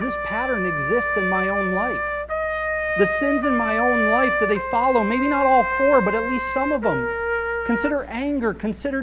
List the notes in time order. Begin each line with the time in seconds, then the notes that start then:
0.00 D5
2.28 D#5
3.41 D5
4.55 C5
6.82 A#4